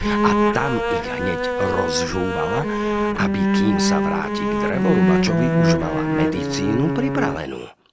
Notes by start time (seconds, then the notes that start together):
0.02 G#3
0.54 A#3
1.04 B3
2.11 A#3
2.62 G#3
3.17 G3
4.22 G#3
4.73 F#3
5.27 E3
5.81 D#3
6.33 C#3